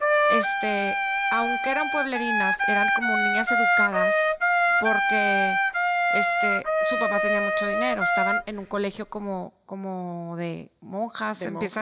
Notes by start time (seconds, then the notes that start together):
0.00 D5
0.42 G5
2.13 G#5
2.59 G5
3.00 F#5
3.46 F5
3.92 D#5
4.40 F5
4.84 G5
5.73 F5
6.65 D#5
7.99 F5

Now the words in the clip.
este, aunque eran pueblerinas, eran como niñas educadas, porque este, su papá tenía mucho dinero, estaban en un colegio como, como de monjas, empieza